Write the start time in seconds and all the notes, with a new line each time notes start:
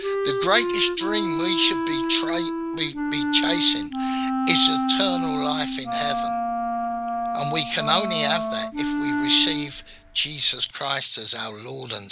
0.00 G4
0.50 F4
0.97 E4
2.93 D4
3.88 C4
5.82 A#3
7.75 A3
8.72 D4